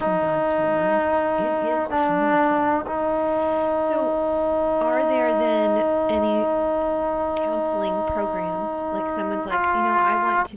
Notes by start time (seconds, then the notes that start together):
0.00 D#4
1.90 D4
2.86 D#4
9.50 F4